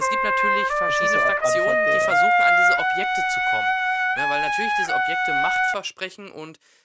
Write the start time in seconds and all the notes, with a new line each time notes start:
0.00 C5
0.69 D5
1.40 D#5
2.10 F5
2.77 F#5
4.16 G#5
4.88 F#5